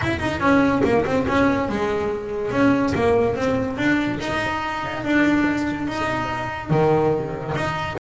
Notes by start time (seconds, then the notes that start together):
0.01 E4
0.19 D#4
0.39 C#4
0.84 A#3
1.05 C4
1.27 C#4
1.68 G#3
2.51 C#4
2.94 A#3
3.35 C4
3.77 D4
4.20 D#4
5.03 D4
5.87 D#4
6.70 D#3
7.55 D#4